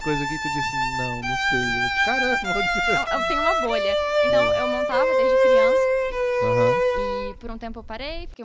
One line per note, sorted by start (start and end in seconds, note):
0.00 1.22 A5
1.22 2.44 G5
2.44 3.05 F5
3.05 3.67 E5
3.69 4.91 D5
4.91 6.11 C5
6.11 7.33 B4